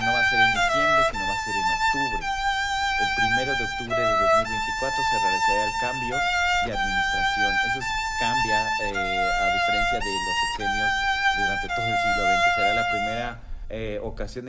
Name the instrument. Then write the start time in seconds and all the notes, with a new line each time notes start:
violin
0.00 G5
0.55 F5
0.68 E5
1.13 A5
2.20 G5
3.90 E5
4.44 A5
6.11 F5
6.72 G5
7.80 A5
8.93 F5
10.00 A#5
10.59 G5
11.68 F5